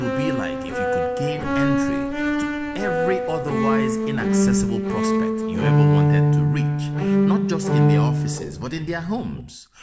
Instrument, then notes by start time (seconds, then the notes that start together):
double bass
0.00 C4
0.70 B3
1.43 C#4
2.12 D4
2.78 B3
3.49 A3
4.21 G3
4.89 A3
5.61 D3
6.99 G3
7.67 D3